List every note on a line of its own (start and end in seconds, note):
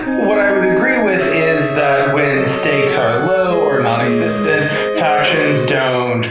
0.00 1.19 C4
0.00 1.15 D#4
0.00 1.14 D#5
0.00 1.18 G#5
1.14 2.35 C#4
1.14 2.33 G#4
1.14 4.60 C#5
1.14 2.32 E5
2.32 3.47 F#3
2.32 3.49 A4
2.32 2.90 D#5
2.91 3.49 F#5
3.47 5.77 G#3
3.47 5.22 G#4
3.47 5.77 D#5
4.65 5.77 C5
5.23 5.77 F#4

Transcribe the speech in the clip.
what I would agree with is that when stakes are low or non-existent, factions don't